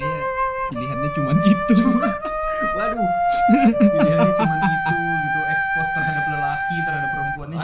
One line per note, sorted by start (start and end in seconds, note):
0.00 0.72 C5
0.74 2.20 D5
2.20 2.94 D#5
2.95 3.69 F5
3.71 4.42 D5
4.42 7.39 G5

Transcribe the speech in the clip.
ya pilihannya cuman itu. Waduh. Pilihannya cuman itu gitu. Expose terhadap lelaki terhadap perempuannya